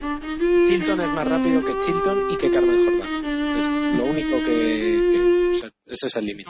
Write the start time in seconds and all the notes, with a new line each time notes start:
0.01 D4
0.22 D#4
0.39 F4
0.79 D#4
1.00 D4
1.21 C4
1.61 G4
2.41 F4
3.03 D#4
3.22 D4
4.03 D#4
4.80 F4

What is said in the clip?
Chilton es más rápido que Chilton y que Carmen Jordá. Es lo único que... que- o sea, ese es el límite.